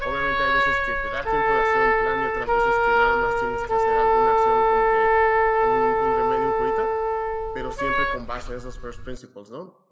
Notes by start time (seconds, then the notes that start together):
0.00 C#5
1.24 A4
2.47 A#4
3.68 A4
7.76 C#5